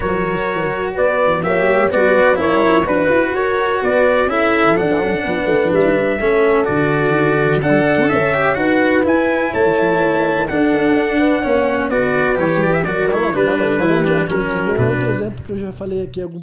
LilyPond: <<
  \new Staff \with { instrumentName = "trumpet" } { \time 4/4 \tempo 4 = 126 cis''2 d''4 e''4 | d''4 cis''4 b'4 cis''4 | d''4 e''4 fis''2 | e''2 d''2 |
fis''4 e''4 fis''4 gis''4 | a''2 fis''2~ | fis''4 d''4 cis''8 d''16 e''16 d''8 cis''8 | b'2 ais'4 b'4 | }
  \new Staff \with { instrumentName = "horn" } { \time 4/4 ais'2 b'4 cis''4 | b'4 ais'4 b'4 ais'4 | b'4 a'2 b'4~ | b'4 a'2. |
d''4 cis''4 b'2 | cis''2 a'4. b'8 | cis''4 b'2 ais'4 | b'8 a'8 g'4 fis'2 | }
  \new Staff \with { instrumentName = "cello" } { \time 4/4 fis'2. g'4 | fis'4 e'4 fis'2~ | fis'4 e'4 d'2~ | d'4 cis'4 fis'2 |
a'4. g'8 fis'4 e'4~ | e'2 d'2 | cis'4 fis'4 g'4 fis'8 e'8 | d'4 e'8 d'8 cis'4 d'4 | }
  \new Staff \with { instrumentName = "tuba" } { \time 4/4 fis2 b4 ais4 | b4 cis'4 d'8 e'8 fis'4 | b4 cis'4 d'8 cis'8 b8 a8 | g4 a4 d2 |
d'4 cis'4 dis'4 e'4 | a2 d'2 | ais4 b4 e4 fis4 | g4 e4 fis4 b,4 | }
>>